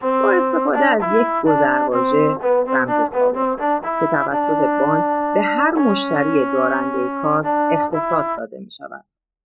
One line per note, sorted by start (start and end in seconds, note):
0.01 0.73 C4
0.74 0.98 D4
1.00 1.45 E4
1.45 1.91 D4
1.91 2.39 C4
2.42 2.66 B3
2.66 2.87 C4
2.87 3.11 D4
3.13 3.34 B3
3.34 3.58 C4
3.58 3.82 D4
3.83 4.31 E4
4.31 5.75 D4
5.76 7.43 C#4
7.43 7.91 D4
7.93 8.39 E4